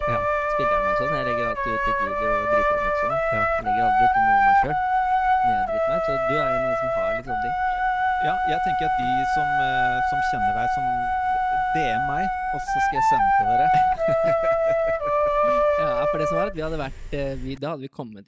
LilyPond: \new Staff \with { instrumentName = "flute" } { \time 4/4 \tempo 4 = 116 d''2. cis''4 | d''2 e''4 fis''4 | g''4 fis''2 e''4~ | e''2 fis''2~ |
fis''1~ | fis''1~ | fis''8 g''8 a''8 g''8 fis''4 e''4~ | e''4 d''2. | }